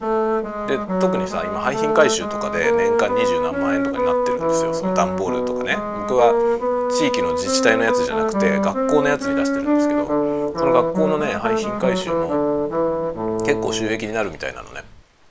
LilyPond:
\new Staff \with { instrumentName = "bassoon" } { \time 4/4 \tempo 4 = 137 a4 gis4 fis4 gis4 | a4 gis4 ais4 b4 | cis'4 b4 e4 fis4 | b,4 gis4 ais4 b4~ |
b4 c'4 b8 a8 g4 | c'4 cis'4 d'4 d4 | e4 fis8 gis8 a8 gis8 fis8 e8 | d4 e4 a,2 | }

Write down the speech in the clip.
で特にさ今廃品回収とかで年間二十何万円とかになってるんですよ。その段ボールとかね。僕は地域の自治体のやつじゃなくて学校のやつに出してるんですけどその学校のね廃品回収も結構収益になるみたいなのね。